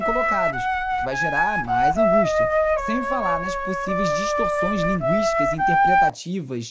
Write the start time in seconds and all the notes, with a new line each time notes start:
0.00 E5
0.52 F#5
1.09 G#5
1.66 F#5
1.95 E5
2.23 D#5
2.76 C#5
3.87 D5
5.00 E5
5.58 G5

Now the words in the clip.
colocados, o que vai gerar mais angústia, sem falar nas possíveis distorções linguísticas e interpretativas